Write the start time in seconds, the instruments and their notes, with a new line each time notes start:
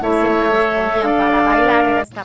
0.00 bassoon A3, clarinet E4, oboe C#5, flute E5
0.54 clarinet A4
1.01 bassoon D4, oboe D5, flute F5
1.55 clarinet A#4